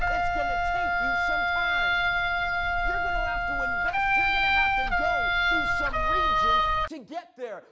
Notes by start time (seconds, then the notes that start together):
0.00 F5
3.92 G5
4.90 F5
5.92 D#5